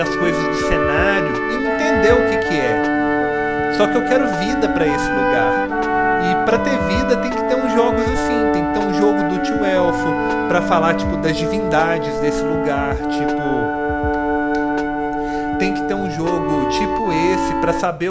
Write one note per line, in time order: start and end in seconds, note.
0.00 1.62 D4
0.00 1.61 F#4
0.00 4.84 A4
0.00 1.62 D5
1.61 2.42 A3
1.61 2.42 C#4
1.61 2.42 E5
2.42 4.05 D3
2.42 7.30 D4
2.42 4.84 F#5
4.05 4.45 D4
4.46 4.86 C#4
4.84 5.67 B3
4.84 5.68 B4
4.84 5.66 G5
5.68 6.47 A3
5.68 6.50 F#4
5.68 6.46 F#5
6.46 7.28 G3
6.46 7.32 B4
6.46 8.08 E5
7.30 8.11 A3
7.30 8.11 C#4
7.30 9.74 A4
8.11 8.90 D3
8.11 12.16 D4
8.11 10.54 F#5
8.90 9.31 D4
9.32 9.72 C#4
9.73 10.14 B3
9.73 11.35 B4
10.14 10.54 A3
10.54 11.32 G3
10.54 12.97 E5
11.32 12.94 A3
11.32 17.83 A4
12.17 12.96 C#4
12.96 16.23 D3
12.96 16.20 D4
12.96 16.21 F#5
16.20 17.01 D4
16.20 17.01 F#4
16.20 17.83 A5
17.01 17.82 C#4
17.01 17.83 E4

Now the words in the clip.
as coisas do cenário e entender o que que é. Só que eu quero vida pra esse lugar. E pra ter vida tem que ter uns jogos assim, tem que ter um jogo do tio Elfo pra falar tipo das divindades desse lugar, tipo tem que ter um jogo tipo esse pra saber